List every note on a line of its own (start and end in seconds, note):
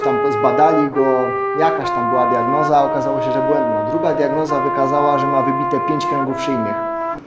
0.00 0.90 G#4
0.94 1.82 G4
1.82 2.72 F4
2.72 4.48 D#4
4.48 6.27 F4
6.28 7.18 E4